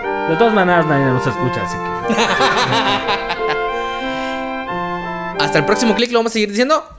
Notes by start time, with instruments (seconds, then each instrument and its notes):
0.00 tuba G3, trombone D4, oboe A#4, trumpet G5
0.34 trombone E4
0.67 tuba F3, trombone F4, oboe A4, trumpet A5
1.00 tuba G3, oboe A#4
1.34 tuba F3, oboe C5
1.69 oboe A4
2.01 tuba A#3, oboe D5, trumpet G5
2.36 tuba G3
2.66 tuba C4, trombone E4, oboe C5
3.02 tuba A#3
3.35 tuba A3, trombone F4, trumpet F5
3.68 tuba A#3, trumpet G5
3.99 tuba C4, trombone E4
4.66 tuba F3, trombone F4, trumpet A5
5.04 trombone E4
5.33 tuba G3, trombone D4, trumpet G5
5.68 oboe B4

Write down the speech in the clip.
De todas maneras, nadie nos escucha, así que. Hasta el próximo clic, lo vamos a seguir diciendo.